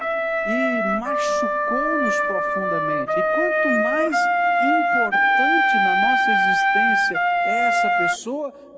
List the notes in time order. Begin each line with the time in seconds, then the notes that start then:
0.00 E5
1.04 D5
3.07 D#5
4.11 F5
5.11 G5
7.14 F5